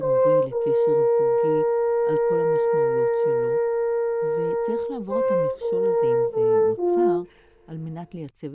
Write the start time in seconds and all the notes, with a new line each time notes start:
0.00 C5
0.51 A#4
5.08 C5
5.61 A#4
6.32 A4
6.77 F4